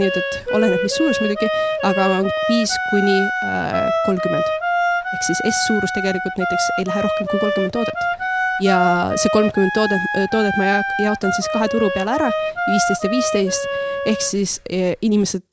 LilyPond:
\new Staff \with { instrumentName = "clarinet" } { \time 4/4 \tempo 4 = 134 cis''4 b'4 cis''4 dis''4 | cis''4 dis''4 fis''2~ | fis''16 e''4 dis''4 f''4 fis''8.~ | fis''2~ fis''16 f''4 dis''8.~ |
dis''16 d''4 dis''8 f''8 fis''4 f''8.~ | f''16 dis''4 gis''4.~ gis''16 g''4~ | g''4 f''8 dis''8 cis''4 dis''4 | f''4 dis''4 cis''2 | }